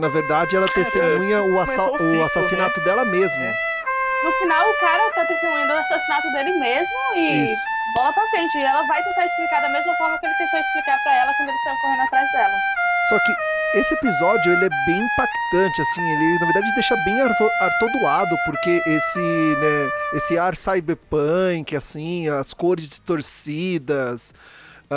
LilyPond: \new Staff \with { instrumentName = "trumpet" } { \time 4/4 \tempo 4 = 94 c''2. d''4~ | d''4 e''4 c''4 d''4 | e''4 fis''4 g''2 | a''2 f''2 |
g''4 gis''4 ais''4 g''4 | f''4 dis''4 f''4 g''8 gis''8 | ais''4 a''4 g''4 f''4 | g''8 f''8 e''4 d''2 | }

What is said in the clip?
na verdade ela é, testemunha o, assa o, ciclo, o, assassinato né? dela mesmo. É. No final, o cara tá testemunhando o assassinato dele mesmo e Isso. Bola pra frente. E ela vai tentar explicar da mesma forma que ele tentou explicar para ela quando ele saiu correndo atrás dela. Só que esse episódio ele é bem impactante, assim, ele na verdade deixa bem atordoado, porque esse, né, esse ar cyberpunk, assim, as cores distorcidas,